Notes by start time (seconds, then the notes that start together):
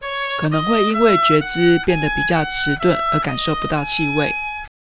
0.01 C#5
0.51 D#5
0.93 E5
1.40 F#5
1.87 G#5
2.34 F#5
2.79 E5
3.27 D#5
3.76 G#5